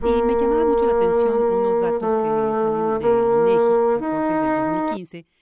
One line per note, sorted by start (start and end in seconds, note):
0.01 2.00 A#3
2.00 3.00 A3
3.01 3.99 A#3
3.99 4.97 D#4